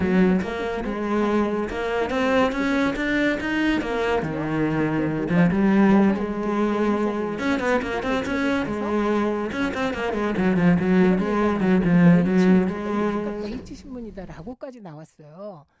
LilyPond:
\new Staff \with { instrumentName = "cello" } { \time 4/4 \tempo 4 = 142 fis4 ais4 gis2 | ais4 c'4 cis'4 d'4 | dis'4 ais4 dis2~ | dis8 f8 g4. gis4.~ |
gis4. cis'8 b8 ais8 c'8 cis'8~ | cis'8 gis2 cis'8 c'8 ais8 | gis8 fis8 f8 fis4 gis4 fis8 | f4 fis4 gis2 | }